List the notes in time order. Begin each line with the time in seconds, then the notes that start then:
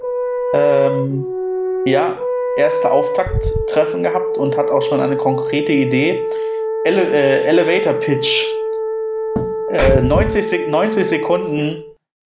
0.00 B4
1.10 F#4
2.17 B4
3.26 A4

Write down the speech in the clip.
ähm, ja erste Auftakttreffen gehabt und hat auch schon eine konkrete Idee. Ele äh, Elevator Pitch. Äh, 90, 90 Sekunden.